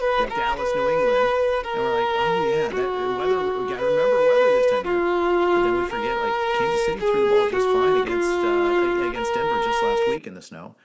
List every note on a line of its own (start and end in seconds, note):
0.00 0.27 B4
0.29 0.56 A#4
0.57 1.63 B4
1.63 2.70 A#4
2.72 3.77 F#4
3.77 4.84 B4
4.84 5.89 F4
5.89 6.96 A#4
7.00 7.52 G#4
7.52 8.06 F#4
8.08 9.14 F4
9.14 10.18 A#4